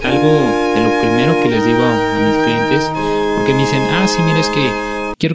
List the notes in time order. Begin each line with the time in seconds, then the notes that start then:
0.00 D4 F4 A#4 G#5
1.49 D#4 G5
2.22 D#3
2.94 G#3 C5 G#5